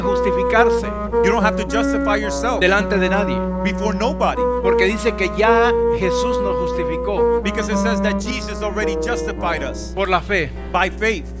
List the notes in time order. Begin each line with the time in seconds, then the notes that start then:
0.00 B3
0.55 A#3
0.81 G#3
1.11 A#3
1.38 F#3
1.67 C#4
2.20 C#3
2.78 F#3
4.33 B3
4.61 A#3
4.87 G#3
5.43 A#3
5.99 B3
7.14 A#3
7.41 G#3
7.69 G3
8.23 G#3
8.79 D#3
9.35 G#2